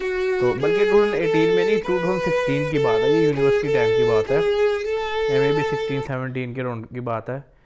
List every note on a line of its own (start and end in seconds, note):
0.00 0.59 F#4
0.60 1.20 G#4
1.21 1.82 A4
1.83 2.73 B4
2.73 3.33 A4
3.35 3.64 G#4
3.64 4.25 A4
4.26 4.85 G#4
4.85 6.06 A4